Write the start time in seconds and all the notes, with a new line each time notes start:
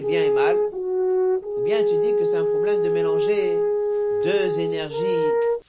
0.00 G#4
0.72 F#4
1.42 G#4
4.90 A#4